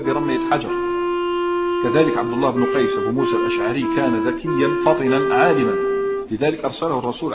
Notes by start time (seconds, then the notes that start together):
0.00 E4
0.65 F4
2.52 G4
3.14 F4
3.77 E4
4.43 F4
5.02 G4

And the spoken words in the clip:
برمية حجر. كذلك عبد الله بن قيس أبو موسى الأشعري كان ذكيا فطنا عالما. لذلك أرسله الرسول